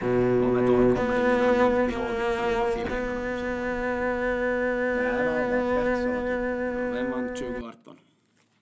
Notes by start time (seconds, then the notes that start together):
0.01 B2
0.96 B3
1.89 A#3
2.89 B3